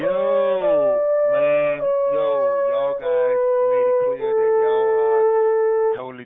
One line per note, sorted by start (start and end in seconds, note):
0.00 0.60 C#5
0.61 1.79 D5
1.79 2.99 C#5
3.02 4.19 B4
4.19 5.98 A4